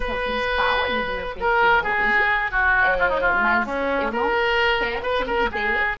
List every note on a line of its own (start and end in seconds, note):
0.00 1.34 B4
1.39 1.83 A#4
1.83 2.51 G#4
2.51 2.96 F#4
2.99 3.08 F4
3.08 3.20 D#4
3.20 3.65 F4
3.65 4.11 C#4
4.13 5.02 A#4
5.02 5.25 B4
5.27 5.49 A#4
5.51 5.97 G#4